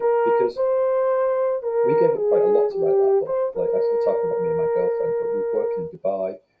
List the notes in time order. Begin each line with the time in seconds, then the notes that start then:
0.00 A#4
0.56 C5
1.62 A#4
2.16 G#4
2.70 G4
3.25 C5
3.55 A#4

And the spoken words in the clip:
because we gave up quite a lot to write that book. Like I- I'm talking about me and my girlfriend, but we were working in Dubai.